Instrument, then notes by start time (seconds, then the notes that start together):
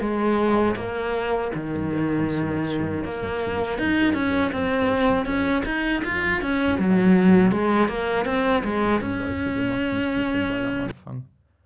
cello
0.00 G#3
0.76 A#3
1.54 D#3
3.04 A#3
3.78 D#4
4.13 C#4
4.51 C4
5.25 C#4
5.65 D#4
6.04 F4
6.41 C#4
6.78 F#3
7.51 G#3
7.88 A#3
8.25 C4
8.64 G#3
9.00 C#4